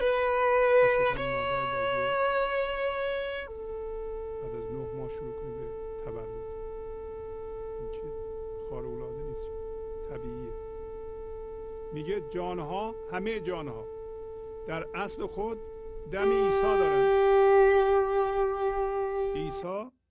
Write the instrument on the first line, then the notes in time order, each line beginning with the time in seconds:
violin
0.00 B4
1.16 C#5
3.46 A4
16.19 G4